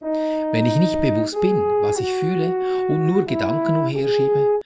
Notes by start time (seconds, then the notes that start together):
0.01 D#4
1.32 G#4
1.95 F#4
3.27 E4
3.94 G#4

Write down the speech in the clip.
Wenn ich nicht bewusst bin, was ich fühle und nur Gedanken umherschiebe,